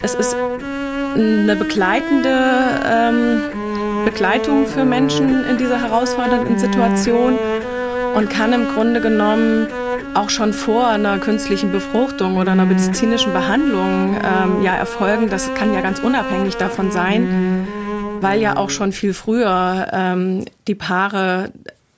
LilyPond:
\new Staff \with { instrumentName = "cello" } { \time 4/4 \tempo 4 = 102 b4 cis'4 dis'4 e'4 | cis'4 d'4 gis4 a4 | d4 d'8 cis'8 b4 g4 | a4 b4 cis'4 d'4~ |
d'8 b8 cis'2.~ | cis'4 fis4 c'4 cis'4 | gis4 ais4 c'4 cis'8 c'8 | ais8 gis8 fis4 gis4 cis4 | }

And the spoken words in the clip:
Es ist eine begleitende ähm, Begleitung für Menschen in dieser herausfordernden Situation und kann im Grunde genommen auch schon vor einer künstlichen Befruchtung oder einer medizinischen Behandlung ähm, ja erfolgen. Das kann ja ganz unabhängig davon sein. weil ja auch schon viel früher ähm, die Paare